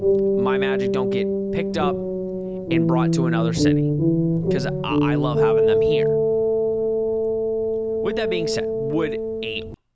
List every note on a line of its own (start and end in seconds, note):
0.00 1.76 G3
1.79 2.67 F#3
2.67 3.55 E3
3.56 3.98 D3
3.98 4.42 E3
4.45 4.88 F#3
4.88 5.32 D3
5.32 9.73 A3